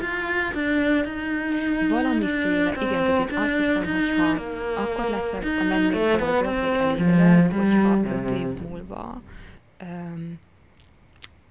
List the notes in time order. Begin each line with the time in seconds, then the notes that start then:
0.00 F4
0.54 D4
1.04 D#4
2.21 D4
2.75 C4
3.30 D4
3.84 D#4
4.36 A#3
5.42 D#4
5.93 A3
6.19 B3
6.44 C4
6.98 F3
7.51 G3
8.04 C3